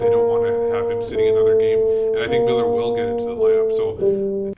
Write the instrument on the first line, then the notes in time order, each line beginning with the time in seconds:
tuba
0.00 A#3
1.13 A3
2.26 A#3
3.36 A3
3.99 G3